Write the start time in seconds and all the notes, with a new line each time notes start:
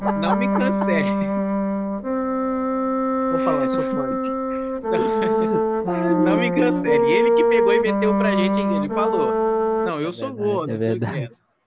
0.00 G3
2.02 C4
4.82 A3
5.83 F3
6.84 A#3
7.84 G3
8.88 A3